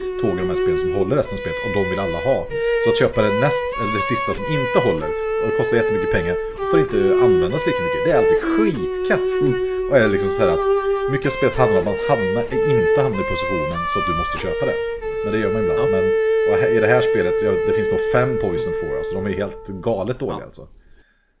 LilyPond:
\new Staff \with { instrumentName = "viola" } { \time 4/4 \tempo 4 = 96 fis'2 b'2 | ais'4 b'4 cis''4 b'4 | a'2~ a'8 g'8 fis'4 | b'4 a'8 e'8 fis'2 |
g'2 c''8 a'8 ais'4 | a'4 c''4 d''4 ais'4 | a'1~ | a'1 | }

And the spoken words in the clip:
tåg i de här spelen som håller resten av spelet och de vill alla ha. Så att köpa det näst, eller det sista som inte håller och det kostar jättemycket pengar och får inte användas lika mycket. Det är alltid skitkast. Mm. Och är liksom så här att mycket av spelet handlar om att man hamnar, inte hamnar i positionen så att du måste köpa det. Men det gör man ibland. Ja. Men och i det här spelet, ja, det finns nog fem Poison 4, alltså de är helt galet dåliga Ja. alltså.